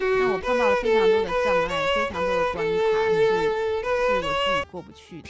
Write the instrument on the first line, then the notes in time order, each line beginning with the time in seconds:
violin
0.00 F#4
0.42 B4
0.83 A4
1.27 B4
1.68 C#5
2.13 B4
2.57 A4
3.82 B4
4.22 C#5